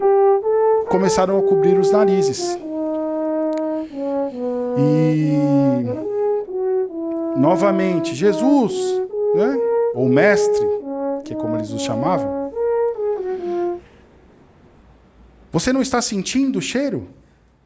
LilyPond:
\new Staff \with { instrumentName = "horn" } { \time 4/4 \tempo 4 = 139 g'4 a'4 ais'8 a'8 g'4~ | g'4. f'8 dis'2~ | dis'4 cis'4 b2 | cis'4. b16 dis'16 gis'4 fis'4 |
e'2. dis'4 | fis'4 gis'4 ais'4 gis'4~ | gis'4 cis'4 dis'4 cis'4~ | cis'4 ais'4 gis'8 fis'8 f'4 | }